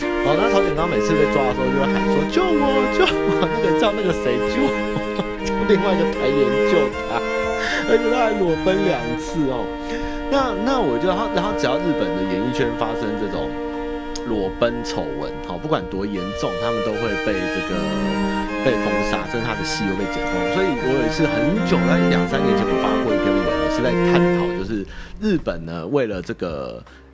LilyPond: <<
  \new Staff \with { instrumentName = "violin" } { \time 4/4 \tempo 4 = 78 ais'4 c''4 ais'4 c''4 | ais'4 c''2 ais'4 | c''4 f''2 g''4 | f''1~ |
f''1~ | f''2 g''8 gis''8 ais''4 | gis''4 g''4 f''4 g''4 | f''4 dis''4 d''4 c''4 | }
  \new Staff \with { instrumentName = "violin" } { \time 4/4 f'8 g'8 gis'4 ais'4 gis'4 | g'8 ais'8 gis'2 ais'4 | gis'4 c''4 ais'2~ | ais'1~ |
ais'1~ | ais'4 d''4 dis''4. ais'8 | c''4 ais'2.~ | ais'8 a'8 g'4 f'8 ais'4. | }
  \new Staff \with { instrumentName = "viola" } { \time 4/4 d'4 dis'2.~ | dis'1~ | dis'2 d'4 dis'4 | d'1~ |
d'1~ | d'4 ais'2 dis'4~ | dis'2 d'4 dis'8 d'8 | c'4 ais8 c'8 d'8 dis'8 f'4 | }
  \new Staff \with { instrumentName = "cello" } { \time 4/4 ais4 gis4 g4 gis4 | dis4 gis2 g4 | gis4 a4 ais4 dis4 | ais1~ |
ais1~ | ais2 dis'4 g4 | gis4 dis4 ais4 dis4 | f4 g8 a8 ais4 f4 | }
>>